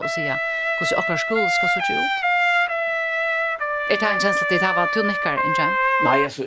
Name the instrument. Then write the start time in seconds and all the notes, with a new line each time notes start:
trumpet
0.01 E5
1.35 F5
1.79 G5
2.23 F5
2.68 E5
3.59 D5
5.36 C5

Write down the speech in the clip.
och säga hur så akkurat skuld ska se ut? Er det en känsla att det här var två nickar, inte? Nej, alltså,